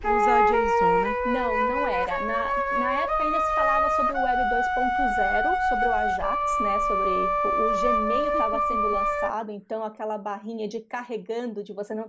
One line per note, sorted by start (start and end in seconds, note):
0.03 0.52 G#4
0.52 1.03 A#4
1.03 2.07 B4
2.09 3.08 C#5
3.08 4.11 D#5
4.13 6.20 F#5
6.21 9.30 D5